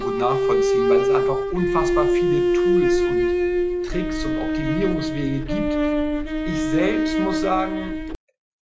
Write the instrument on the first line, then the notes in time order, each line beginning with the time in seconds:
viola
0.00 G4
1.56 F4
3.90 D#4
5.47 D4
6.25 D#4